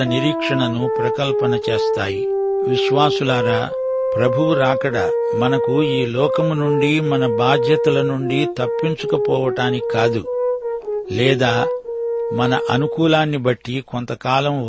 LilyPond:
\new Staff \with { instrumentName = "horn" } { \time 4/4 \tempo 4 = 147 e'2 a'4 gis'4 | a'4 g'2. | b'4 c''2. | ais'2. c''4 |
a'4 ais'2. | f'4 ais'4 gis'4 fis'8 gis'8 | ais'4 b'4 ais'8 gis'8 fis'4 | b'4 ais'2. | }